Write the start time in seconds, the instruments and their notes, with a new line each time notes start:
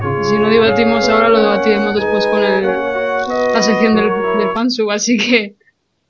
0.00 tuba C#3, trombone F4, horn G#4, trumpet C#5
0.64 tuba C#4, trombone G#4, horn C#5, trumpet F5
1.00 tuba B3
1.30 tuba A#3, trombone C#4, trumpet F#5
1.97 tuba G#3, trombone D#4, horn B4, trumpet G#5
2.60 tuba A#3, trombone C#4, horn C#5, trumpet F#5
2.94 trombone F#4
3.26 tuba B3, horn B4, trumpet D#5
3.91 tuba F#3, horn A#4, trumpet C#5
4.22 trombone E4